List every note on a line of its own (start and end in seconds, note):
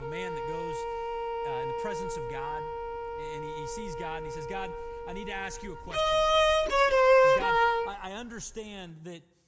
0.00 5.90 A#4
5.93 6.67 D#5
6.70 6.91 C#5
6.91 7.40 C5
7.41 7.90 A#4